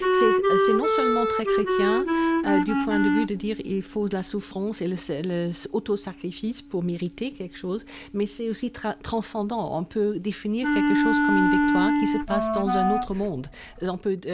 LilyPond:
\new Staff \with { instrumentName = "clarinet" } { \time 4/4 \tempo 4 = 147 fis'4 g'4 a'4. g'8 | fis'4 e'4 d'8 cis'8 d'4 | cis'1~ | cis'1~ |
cis'1~ | cis'1~ | cis'2 d'2~ | d'2 a4 b4 | }